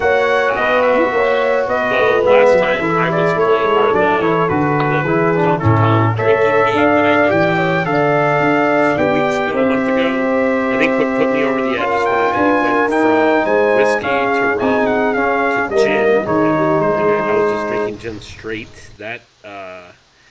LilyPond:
<<
  \new Staff \with { instrumentName = "trumpet" } { \time 4/4 \tempo 4 = 107 fis''4 dis''8 e''4. dis''4 | e''4. d''8 cis''4 d''8 cis''8 | b'2 a'4 e''4 | f''4 g''4 f''2 |
g''4 e''2.~ | e''4 f''8 g''8 gis''4 g''4 | gis''4 f''4 gis''8 fis''8 f''4 | dis''4 cis''4 c''2 | }
  \new Staff \with { instrumentName = "horn" } { \time 4/4 cis''4 b'4 cis''4 b'4~ | b'4 a'8 gis'8 a'2~ | a'4 gis'4 e'4 cis''4 | d''4. cis''8 d''2~ |
d''4 c''2.~ | c''4 ais'4 b'8 ais'4. | c''4 gis'2. | ais'4 gis'8 g'8 gis'2 | }
  \new Staff \with { instrumentName = "trombone" } { \time 4/4 fis'1 | b4 e'2 d'8 e'8 | fis'4 e'8 d'8 cis'4 a'4~ | a'4 g'4 a'2 |
g'1~ | g'4 f'2 dis'4~ | dis'4 cis'4 dis'4 cis'4 | ais4 dis'2. | }
  \new Staff \with { instrumentName = "tuba" } { \time 4/4 ais4 b4 ais4 b8 a8 | gis8 fis8 e4 a8 gis8 fis8 e8 | d4 e4 a,4 a4 | d'4 e4 d4 d'4 |
b4 c'2.~ | c'4 cis'4 d'4 dis'4 | gis4 cis'4 c'4 cis'4 | g4 dis4 gis2 | }
>>